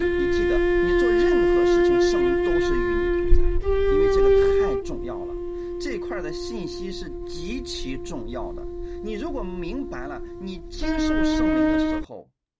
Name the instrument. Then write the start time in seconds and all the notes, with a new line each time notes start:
viola
0.00 F4
3.62 G4
4.80 F4
10.81 D#4